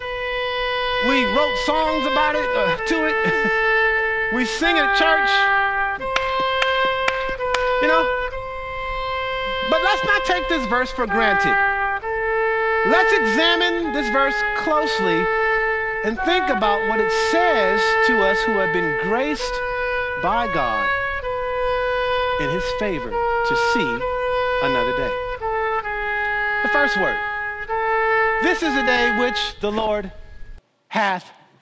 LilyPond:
\new Staff \with { instrumentName = "oboe" } { \time 4/4 \tempo 4 = 65 b'2 c''8 b'8 a'4~ | a'4 g'4. c''4. | b'4 c''2. | g'4 a'2 gis'4 |
a'4. fis'8 a'2~ | a'4 b'4 cis''4 b'4~ | b'4 ais'4 b'4. a'8 | gis'2 a'4 gis'4 | }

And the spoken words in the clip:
We wrote songs about it, uh, to it. we sing it at church. You know? But let's not take this verse for granted. Let's examine this verse closely and think about what it says to us who have been graced by God in his favor to see another day. The first word this is a day which the Lord hath